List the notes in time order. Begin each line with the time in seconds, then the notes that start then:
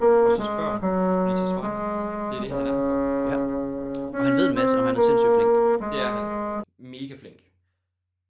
0.00 A#3
0.37 G#3
0.81 F#3
1.61 G#3
2.49 C#3
4.11 C#4
4.55 C4
4.95 A#3
5.80 G#3